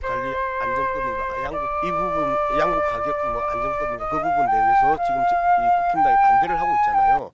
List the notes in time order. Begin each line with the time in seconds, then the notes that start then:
0.02 C5
1.51 D5
3.98 D#5
4.23 F5
4.46 G5
4.97 F5
5.95 G5
6.45 G#5
6.94 G5